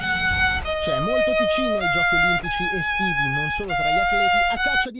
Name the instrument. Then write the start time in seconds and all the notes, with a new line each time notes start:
violin
0.00 F#5
0.64 D#5
1.80 F5
2.43 G#5
3.69 F5
4.56 F#5